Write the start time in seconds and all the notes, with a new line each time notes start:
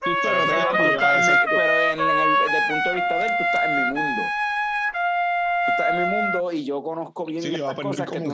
0.02 C#5
0.72 D#5
0.99 F5
1.46 D#5
1.98 C#5
2.46 G#5
2.70 F#5
2.95 F5
3.95 G#5
4.93 F5